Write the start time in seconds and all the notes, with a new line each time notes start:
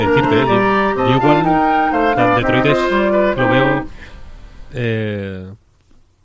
0.00 A#3 D4 A#4 A#5
0.21 A3 C5
0.45 G3 G4 D5
0.94 C4 D#5 A5
1.20 D4 F4 F5
1.42 D#4 A#4 G5
1.91 A3 C5 F5
2.12 B3 D4 D5
2.40 C4 D#4 G4 D#5
2.65 F4 C5
2.89 G3 D5
3.11 B4
3.34 C3 D#4 G4 C5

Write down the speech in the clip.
decirte, ¿eh? Yo, yo igual. O sea, Detroit es. Lo veo. Eh,